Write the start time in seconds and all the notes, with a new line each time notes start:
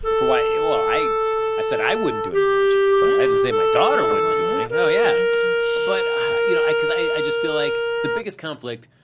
0.03 A4
2.32 G4
3.49 A4
4.70 A#4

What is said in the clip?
for why. Well, I, I said I wouldn't do any magic, but I didn't say my daughter, Daughter wouldn't, do wouldn't. anything. Oh yeah, but uh, you know, because I, I, just feel like the biggest conflict